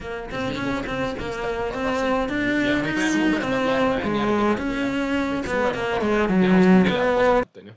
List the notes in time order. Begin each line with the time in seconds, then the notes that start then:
0.01 A#3
0.31 C4
0.55 C#4
0.86 C4
1.19 A#3
1.73 C4
2.28 D4
2.84 D#4
3.41 C4
4.03 G#3
4.57 C#4
5.46 B3
5.74 A#3
6.01 G#3
6.28 F#3
6.89 B3